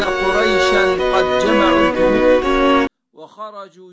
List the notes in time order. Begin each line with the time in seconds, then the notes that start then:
0.00 A#3 F#4 C#5 F#5
0.98 B3 B4 D#5
1.45 E4 C#5
1.92 D#4 F#4 B4
2.42 A#3 C#4 C#5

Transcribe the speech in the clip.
قريشا قد جمعوا الجموع وخرجوا